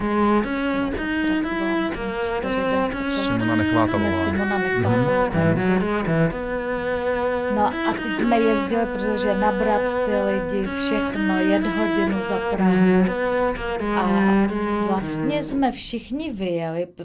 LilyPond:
\new Staff \with { instrumentName = "cello" } { \time 4/4 \tempo 4 = 124 gis4 cis'4 dis'4 e'4 | ais4 c'4 cis'4 dis'4 | e'4 fis'4 b4 e8 fis8 | gis8 e8 b2. |
e'8 dis'8 cis'4 b2~ | b2 cis'4 dis'4 | e'4 ais4 fis4 b4 | ais8 gis8 g4 gis4 dis4 | }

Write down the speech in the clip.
která pak pracovala, myslím, v 4D foto. Simona Nechvátalová. Ne, Simona Nechvátalová, Mhm, mhm. děkuju. No a teď jsme jezdili, protože nabrat ty lidi, všechno, jet hodinu za Prahu a vlastně jsme všichni vyjeli,